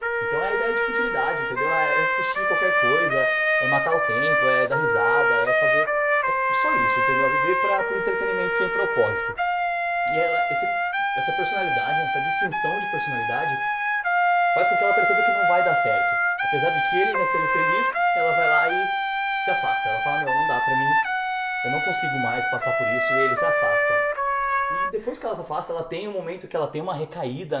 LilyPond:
\new Staff \with { instrumentName = "trumpet" } { \time 4/4 \tempo 4 = 77 ais'2 c''4 d''4 | dis''4 d''4 ais'4 dis''8 d''8 | c''2 ais'2 | f''2 g''2 |
gis''2 f''2~ | f''4 g''4 c''4 f''4 | g''2 a''4 fis''4~ | fis''4 e''4 d''4 cis''4 | }